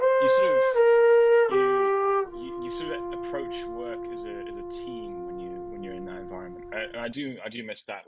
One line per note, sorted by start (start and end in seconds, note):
0.00 0.74 C5
0.74 1.49 A#4
1.50 2.25 G4
2.25 7.12 F4